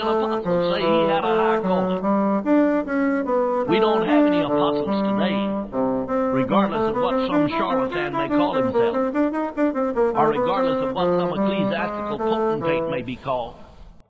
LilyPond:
\new Staff \with { instrumentName = "bassoon" } { \time 4/4 \tempo 4 = 148 a4 f4 e4 a4 | fis4 g4 d'4 cis'4 | b4 a4 d'4 d4 | g2 c4 c'4 |
g8 a8 b8 c'8 d'8 e'8 c'8 f'8 | e'8 d'8 c'8 ais8 c'8 d'8 dis'8 d'8 | c'8 ais8 a8 b8 c'4 f4 | g4 gis4 a4 e4 | }